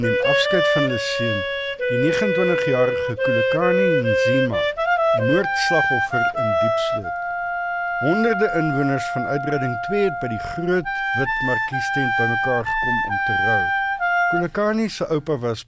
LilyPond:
\new Staff \with { instrumentName = "clarinet" } { \time 4/4 \tempo 4 = 133 b'8 cis''8 d''4 cis''2 | b'2. c''4 | b'4 c''4 d''8 e''16 f''16 e''8 c''8 | g''4. f''8 e''4. f''8~ |
f''1~ | f''1 | g''4 a''4 g''2 | a''4 g''2 f''4 | }